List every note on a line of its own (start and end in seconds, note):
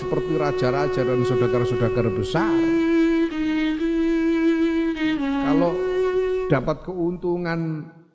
0.00 2.35 F#4
2.35 3.29 E4
3.30 3.78 D#4
3.79 4.95 E4
4.95 5.17 D#4
5.17 5.64 C#4
5.66 6.60 F#4